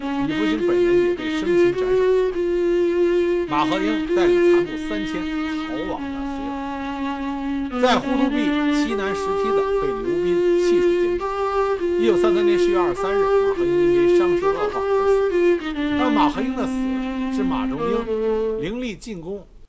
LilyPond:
\new Staff \with { instrumentName = "viola" } { \time 4/4 \tempo 4 = 103 cis'8 dis'8 f'4 dis'8 f'8 fis'4 | f'2 dis'4 f'4 | dis'2~ dis'16 cis'4.~ cis'16~ | cis'4~ cis'16 b8 cis'8 d'4 g'8.~ |
g'4~ g'16 f'2 g'8.~ | g'16 f'2 g'4 f'8.~ | f'8. g'16 gis'16 g'4 f'8 dis'16 d'4 | c'2~ c'8 ais8 a4 | }